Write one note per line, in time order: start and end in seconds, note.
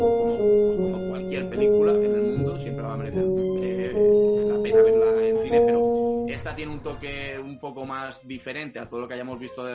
0.00 0.37 A#3
0.37 0.75 G#3
0.75 1.54 F#3
1.55 2.34 G#3
2.36 3.13 C#3
3.13 3.92 F#3
3.93 4.69 G#3
4.69 5.48 A3
5.50 6.29 A#3